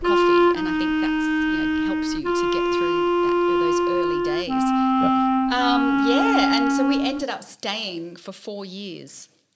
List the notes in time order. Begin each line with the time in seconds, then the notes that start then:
0.02 F4
0.54 D#4
2.22 F4
4.46 C4
5.56 C#4